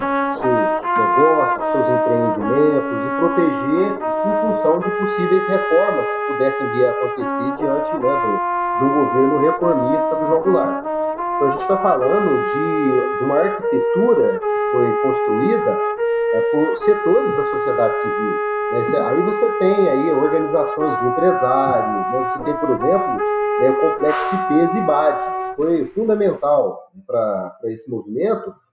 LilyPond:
\new Staff \with { instrumentName = "trombone" } { \time 4/4 \tempo 4 = 75 cis'8 dis'8 f'4 dis'4 cis'4~ | cis'4 dis'4 gis'2~ | gis'4 cis'8 dis'8 f'2 | dis'4 cis'8 dis'8 f'8 fis'8 gis'4~ |
gis'4 ais'4 gis'2 | ais'4 gis'2.~ | gis'2 fis'2 | e'8 fis'8 gis'4 fis'2 | }